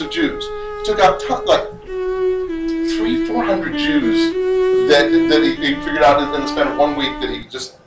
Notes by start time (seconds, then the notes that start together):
0.00 G#4
1.87 F#4
2.48 E4
3.71 D4
4.02 E4
4.31 F#4
4.96 E4
5.55 D4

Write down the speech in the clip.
of Jews. He took out ton, like three, four hundred Jews that, that he, he figured out in the span of one week that he just